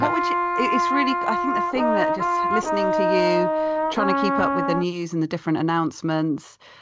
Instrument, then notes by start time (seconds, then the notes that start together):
trombone
0.00 F4
1.77 D#4
2.19 F4
2.63 D#4
3.97 C#4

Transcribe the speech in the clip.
What would you? It's really, I think, the thing that just listening to you, trying to keep up with the news and the different announcements,